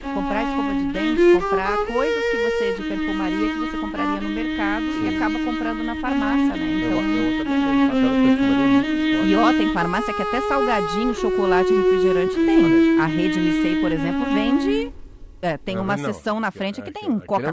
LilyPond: \new Staff \with { instrumentName = "viola" } { \time 4/4 \tempo 4 = 129 cis'2 dis'8 f'8 g'8 gis'8 | ais'2 dis'2~ | dis'8 d'8 dis'2.~ | dis'4 cis'4 dis'2 |
cis'4 c'4 cis'4 dis'4~ | dis'4 gis'2. | fis'2~ fis'8 e'4. | dis'2 cis'2 | }